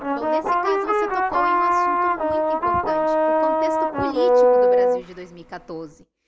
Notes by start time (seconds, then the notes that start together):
0.00 C#4
0.21 D#4
0.47 F4
0.63 G4
0.87 G#4
1.09 F#4
1.33 F4
2.18 D#4
2.61 F4
2.86 D#4
3.92 C#4
4.13 B3